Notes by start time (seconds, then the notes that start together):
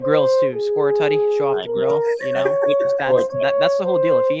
0.00 C5
0.52 G#4
1.65 A#4
2.19 C#5
3.02 C5
3.29 C#5
3.83 C5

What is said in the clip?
grills too. Score a tutty, show off I the know. grill, you know? He did score a That's that, that's the whole deal. If he